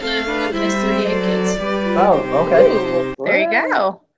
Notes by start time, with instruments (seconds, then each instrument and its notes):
0.00 cello A3, viola C4, violin A4 F5
0.26 viola D4, violin B4
0.50 cello G3, viola E4, violin C5 E5
0.79 viola C4
1.04 cello F#3, viola A4, violin D5
1.57 cello G3, viola G4, violin B4
1.84 viola F4
2.08 cello C3, viola D#4, violin G4 C5